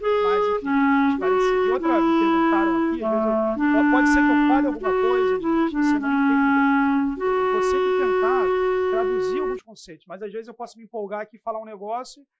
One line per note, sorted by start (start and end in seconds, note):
0.00 0.60 G#4
0.61 1.18 C#4
1.18 1.78 F#4
1.79 2.99 E4
2.99 3.56 A3
3.56 4.76 D4
4.80 5.39 F#4
5.39 5.69 E4
5.70 5.98 D4
5.98 7.17 C#4
7.17 9.57 F#4